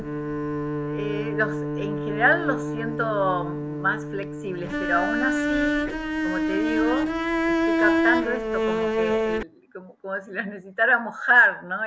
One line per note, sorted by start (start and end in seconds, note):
0.00 4.70 D3
4.70 5.87 D4
5.90 7.06 D#4
7.06 8.23 E4
8.23 9.41 A3